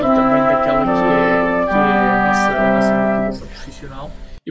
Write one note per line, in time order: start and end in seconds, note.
0.00 0.83 C4
0.00 1.69 C4
0.00 0.85 E4
0.00 0.85 E5
0.83 1.66 F3
0.83 1.66 A4
0.83 2.49 D5
1.66 2.53 G3
1.66 2.52 B3
1.66 3.33 G4
2.49 3.38 C3
2.49 3.36 G3
2.49 3.33 E5